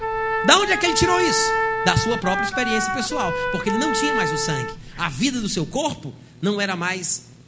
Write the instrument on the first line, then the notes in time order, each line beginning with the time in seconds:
oboe
0.00 A4
0.58 G#4
0.84 A4
2.23 G4
2.51 F#4
3.09 B4
3.65 A4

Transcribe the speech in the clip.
Da onde é que ele tirou isso? Da sua própria experiência pessoal. Porque ele não tinha mais o sangue. A vida do seu corpo não era mais,